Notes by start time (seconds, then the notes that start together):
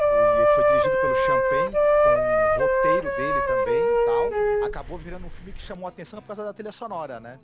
0.00 D5
0.83 C5
1.73 D5
2.15 D#5
2.58 C5
3.04 C#5
3.46 C5
3.65 A#4
4.30 G#4